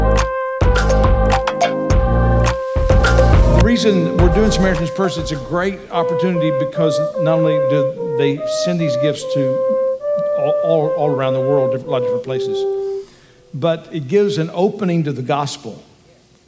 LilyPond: \new Staff \with { instrumentName = "horn" } { \time 4/4 \tempo 4 = 147 c''4. b'8 c''2~ | c''1~ | c''1~ | c''2~ c''8 b'4 c''8~ |
c''8 d''4 c''2 ais'8~ | ais'8 dis''4 d''4 c''4.~ | c''8 d''2 c''8 b'8 c''8~ | c''4 b'4 g'2 | }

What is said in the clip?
The reason we're doing Samaritan's Purse, it's a great opportunity because not only do they send these gifts to all, all, all around the world, a lot of different places, but it gives an opening to the gospel.